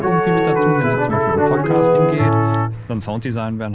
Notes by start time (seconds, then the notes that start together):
0.00 F#3 F#4 A4 C#5
0.30 E3
0.55 D3 B4
0.81 B2 E4 G#4
0.97 D4
1.07 C#3 E4 A4
1.35 D3 D4 F#4
1.54 C#4
1.62 E3 B3 E4 G#4
2.16 A2 C#4 A4